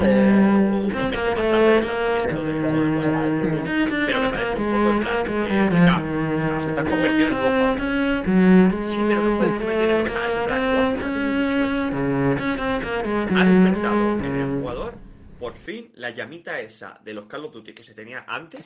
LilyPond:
\new Staff \with { instrumentName = "cello" } { \time 4/4 \tempo 4 = 131 g2 c'8 ais8 a4 | ais4 dis2. | dis'8 d'8 c'8 ais8 gis4 ais8 gis8 | g8 f8 dis2 dis'4 |
c'4 cis'4 fis4 gis4~ | gis4 a4 ais4 c'4 | cis'2 cis4 cis'8 c'8 | ais8 gis8 fis4 gis4 cis4 | }